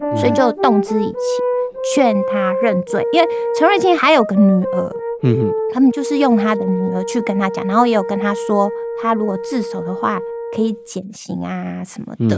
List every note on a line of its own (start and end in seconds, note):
0.00 0.56 D4
0.56 0.85 G4
0.86 1.14 A4
1.14 1.71 B4
1.74 2.86 C5
2.86 4.02 A#4
4.03 4.32 D#5
4.33 4.61 D5
4.61 4.90 C5
4.90 5.19 A#4
5.20 5.77 A4
5.79 10.96 A#4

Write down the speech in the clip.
所以就动之以情，劝他认罪，因为陈瑞清还有个女儿。嗯哼，他们就是用他的女儿去跟他讲，然后也有跟他说，他如果自首的话，可以减刑啊什么的。